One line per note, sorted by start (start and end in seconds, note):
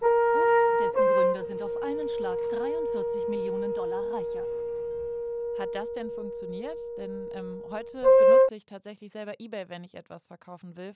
0.01 0.94 A#4
0.94 1.39 C5
1.39 8.00 A#4
8.03 8.49 C5